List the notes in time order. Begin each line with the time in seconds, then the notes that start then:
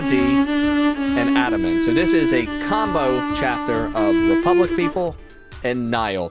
0.00 C#4
0.46 D4
0.95 C#4
1.46 E4
2.45 D4
3.96 E4
4.43 F4
4.69 E4
4.80 D4